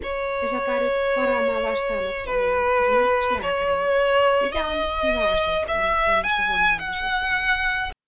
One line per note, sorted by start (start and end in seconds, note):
0.03 2.26 C#5
2.26 3.40 B4
3.42 4.52 C#5
4.52 5.65 D#5
5.67 6.23 E5
6.23 6.78 G#5
6.78 7.91 F#5